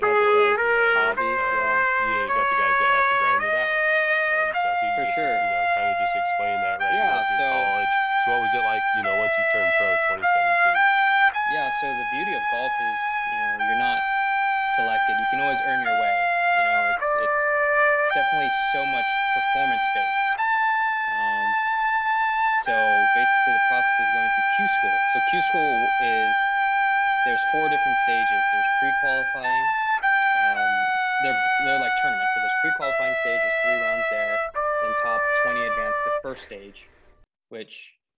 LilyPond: \new Staff \with { instrumentName = "trumpet" } { \time 4/4 \tempo 4 = 53 gis'8 ais'8 c''4 cis''4 dis''4 | f''2 g''2 | e''4 f''8 g''8 gis''2 | g''2 f''4 d''4 |
g''2 a''2 | g''1~ | g''2 a''8 g''8 fis''4~ | fis''4 e''4. d''4. | }